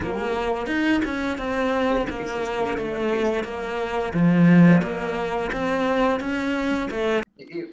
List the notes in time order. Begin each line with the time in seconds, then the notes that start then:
0.02 A#3
0.66 D#4
1.04 C#4
1.38 C4
2.09 A#3
2.77 A3
3.44 A#3
4.13 F3
4.82 A#3
5.52 C4
6.20 C#4
6.90 A3